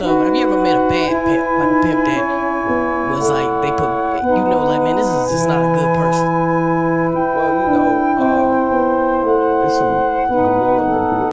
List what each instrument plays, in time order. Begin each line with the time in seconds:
0.00 tuba D#4, saxophone F#4 B4, flute F#5
1.06 saxophone E4, tuba E4, flute G#5
1.59 tuba D#4
2.12 tuba C#4, saxophone C#5
2.67 tuba B3
3.18 tuba A3, flute F#5
4.20 tuba B3, saxophone D#4 B4
5.25 tuba E3, saxophone E4, flute G#5
7.12 tuba E4, flute G5
7.66 tuba D4
8.17 tuba C4, saxophone C5
8.71 tuba B3
9.22 tuba A3, flute F#5
10.28 tuba B3, saxophone D#4 B4
10.84 saxophone A4